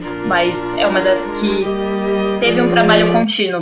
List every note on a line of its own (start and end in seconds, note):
0.00 0.79 A#2
0.00 1.62 D4
0.00 1.59 F4
0.00 1.62 A#4
0.79 1.20 A#3
1.25 1.62 G#3
1.59 2.43 G3
1.59 2.44 A#3
1.59 2.40 G4
1.59 2.44 D#5
2.40 3.24 F4
2.40 3.21 G#4
2.40 3.24 D5
2.46 3.24 F3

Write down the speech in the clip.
mas é uma das que teve um trabalho contínuo.